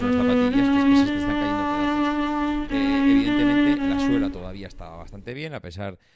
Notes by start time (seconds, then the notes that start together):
0.00 B3
0.51 C#4
1.05 D4
2.70 C#4
3.24 D4
3.77 C#4